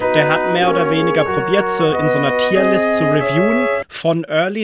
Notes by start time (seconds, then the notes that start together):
0.00 B3 D#4 F#4 B4
0.61 A#3 C#4 C#5
0.96 G#4
1.25 F#3 F#4 A#4
1.90 B3 B4 D#5
2.53 C4 G#4 D#5
3.18 C#4 C#5 E5